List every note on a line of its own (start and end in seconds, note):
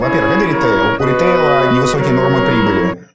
0.00 0.98 C#3
0.00 0.98 E4
0.00 0.50 G#4
0.00 0.98 C#5
0.51 0.99 A#4
0.98 1.97 B2
0.98 2.45 F#4
0.98 1.96 B4
0.98 1.96 D#5
1.96 2.94 F#3
1.96 2.94 A#4
1.96 2.94 C#5
2.45 2.94 E4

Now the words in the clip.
Во-первых, это ритейл. У ритейла невысокие нормы прибыли.